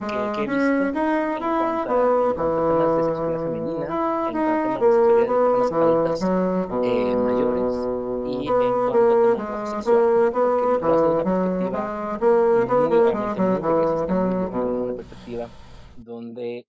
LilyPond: \new Staff \with { instrumentName = "bassoon" } { \time 4/4 \tempo 4 = 128 gis4 cis'4 dis'4 e'4 | b4 e2.~ | e16 e'4 dis'4 ais4 b8.~ | b16 e4 fis4 b,4.~ b,16~ |
b,2 b4 ais4 | gis4 ais4 b4 e4 | fis4 gis4 ais4 b8 ais8 | gis8 fis8 e4 fis4 b,4 | }